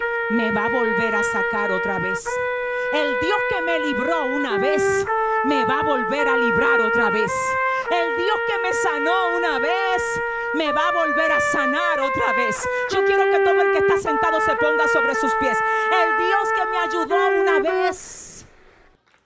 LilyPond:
\new Staff \with { instrumentName = "trumpet" } { \time 4/4 \tempo 4 = 107 ais'1 | b'1 | g'4 a'2 ais'4~ | ais'4 c''4 ais'2~ |
ais'2. d''4~ | d''4. c''4 b'8 g'4~ | g'4 a'4 ais'4 a'4~ | a'2~ a'8 g'4 fis'8 | }